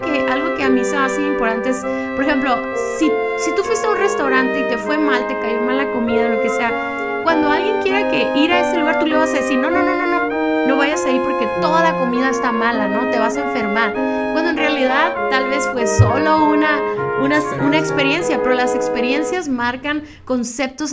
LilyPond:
<<
  \new Staff \with { instrumentName = "trumpet" } { \time 4/4 \tempo 4 = 99 e''4 d''2 e''4~ | e''4 f''4 cis''4 dis''4 | c''2 f''2 | g''4 gis''4 g''8 f''8 dis''4 |
f''4 g''4 gis''2 | cis''4 dis''4 f''4 gis''4 | g''4 f''4 dis''8 cis''8 c''4 | ais'8 c''16 cis''16 ais'4 gis'2 | }
  \new Staff \with { instrumentName = "horn" } { \time 4/4 c''4 b'2 c''4~ | c''2 ais'2 | gis'2 c''4 ais'8 gis'8 | g'4 c''4 d''4 c''4~ |
c''8 ais'4. c''2 | ais'4 gis'2. | cis''4. c''8 ais'4 gis'4~ | gis'4 g'4 dis'2 | }
  \new Staff \with { instrumentName = "trombone" } { \time 4/4 g'1~ | g'4 f'2 dis'4~ | dis'2~ dis'8 c'8 cis'4 | d'4 dis'4 d'4 g'4 |
f'4 dis'4 f'2~ | f'4 dis'4 cis'4 dis'4 | cis'8 dis'8 f'4 dis'2 | f'4 dis'8 cis'8 b2 | }
  \new Staff \with { instrumentName = "tuba" } { \time 4/4 c'4 g2 c'4~ | c'8 ais8 a4 ais8 gis8 g4 | gis2 a4 ais4 | b4 c'4 b4 c'4 |
d'4 dis'4 f'4 f4 | ais4 c'4 cis'4 c'4 | ais4 gis4 g4 gis4 | cis4 dis4 gis2 | }
>>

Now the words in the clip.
que, algo que a mí se me hace importante es, por ejemplo, si, si tú fuiste a un restaurante y te fue mal, te cayó mal la comida, lo que sea, cuando alguien quiera que ir a ese lugar, tú le vas a decir, no, no, no, no, no, no vayas ahí porque toda la comida está mala, ¿no? Te vas a enfermar. Cuando en realidad tal vez fue solo una, una, experiencia. una experiencia, pero las experiencias marcan conceptos